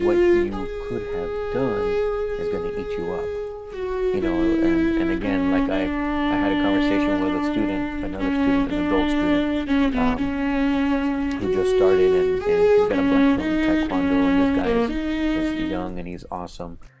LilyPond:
\new Staff \with { instrumentName = "viola" } { \time 4/4 \tempo 4 = 121 f'4 gis'2.~ | gis'2.~ gis'8 fis'8~ | fis'8 e'2 cis'4 d'8~ | d'1~ |
d'8 cis'4 d'2 cis'8 | b8 cis'2~ cis'8 fis'4~ | fis'4 gis'4 cis'4 dis'4 | cis'4. ais8 dis'2 | }